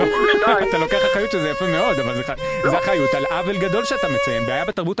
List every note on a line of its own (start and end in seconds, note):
0.00 0.59 G#4
0.62 0.88 A#4
0.88 1.17 C5
1.17 2.35 C#5
2.37 3.52 C5
3.52 4.70 C#5